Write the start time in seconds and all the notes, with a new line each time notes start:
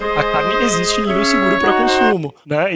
0.00 G#3 G#4 C5 D#5
1.05 C#4 C#5 E5
1.60 D#4 F#4 F#5
1.86 C5